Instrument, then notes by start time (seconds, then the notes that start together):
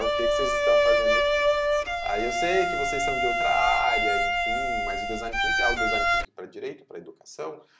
violin
0.00 D5
1.85 F5
5.32 G5
5.76 F5